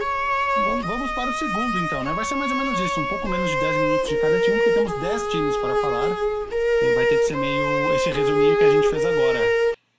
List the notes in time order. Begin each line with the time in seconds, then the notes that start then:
0.00 C#5
0.83 D#5
2.05 C#5
3.26 C5
4.07 A#4
4.86 G#4
6.51 A#4
7.33 C5
8.12 G#4
8.94 A#4